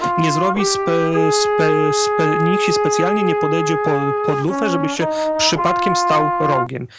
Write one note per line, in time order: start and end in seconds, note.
0.00 0.56 F4
0.58 1.12 G4
1.12 4.45 G#4
4.46 4.99 C#4
4.99 5.55 D#4
5.57 6.67 F4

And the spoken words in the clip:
nie zrobi, spe, spe, spe, nikt ci specjalnie nie podejdzie po, pod lufę, żebyś się przypadkiem stał rogiem.